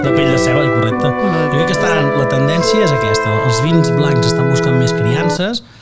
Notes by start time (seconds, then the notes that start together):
0.00 E4 G4 B4 E5
0.89 B3 F#4 D5
1.72 G#3 E4
2.59 A3 C5
3.05 A4
3.65 E3 G#4 B4
5.18 D4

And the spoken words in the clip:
De pell de diuen. ceba, correcte. Color de Jo crec que de estaran, la tendència és aquesta. Els vins blancs estan buscant més criances,